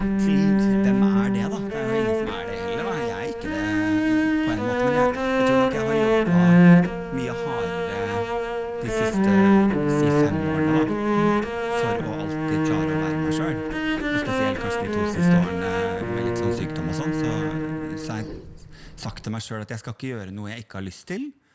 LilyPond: \new Staff \with { instrumentName = "cello" } { \time 4/4 \tempo 4 = 105 g2. a4 | ais2 dis'2 | b4 c'4 a4 f4 | ais2.~ ais8 a8 |
g4 d4 dis4 gis4 | ais4 dis2. | dis'8 d'8 c'8 ais8 gis8 f8 ais4 | ais,4 dis2. | }